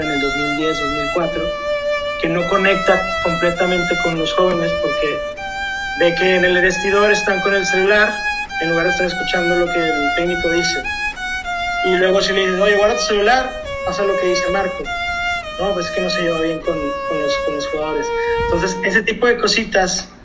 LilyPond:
\new Staff \with { instrumentName = "violin" } { \time 4/4 \tempo 4 = 101 f''4 e''4 d''2 | e''2 f''4 d''4~ | d''4 g''2~ g''16 gis''8.~ | gis''16 g''4 gis''4 g''4 fis''8.~ |
fis''16 f''4 fis''4 gis''8 fis''8 f''8.~ | f''16 dis''2~ dis''8. cis''4~ | cis''4 f''4 dis''2 | cis''2 ais'2 | }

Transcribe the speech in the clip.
en el 2010-2004, que no conecta completamente con los jóvenes porque ve que en el vestidor están con el celular en lugar de estar escuchando lo que el técnico dice. Y luego si le dices, oye, guarda tu celular, pasa lo que dice Marco. No, pues es que no se lleva bien con, con, los, con los jugadores. Entonces, ese tipo de cositas